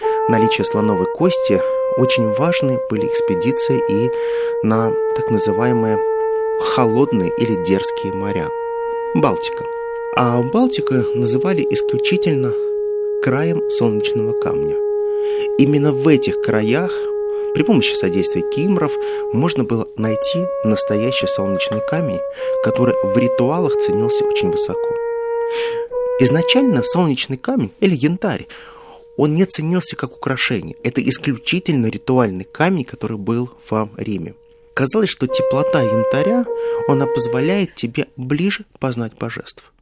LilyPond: \new Staff \with { instrumentName = "horn" } { \time 4/4 \tempo 4 = 51 a'8 ais'8 c''4. ais'4. | a'2 ais'2~ | ais'4 gis'2.~ | gis'1~ |
gis'4 cis''2 c''4 | gis'4 ais'4 b'4 ais'4~ | ais'1~ | ais'2 c''4 ais'4 | }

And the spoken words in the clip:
наличие слоновой кости, очень важны были экспедиции и на так называемые холодные или дерзкие моря. Балтика. А Балтика называли исключительно краем солнечного камня. Именно в этих краях при помощи содействия кимров можно было найти настоящий солнечный камень, который в ритуалах ценился очень высоко. Изначально солнечный камень или янтарь, он не ценился как украшение. Это исключительно ритуальный камень, который был в Риме. Казалось, что теплота янтаря, она позволяет тебе ближе познать божеств.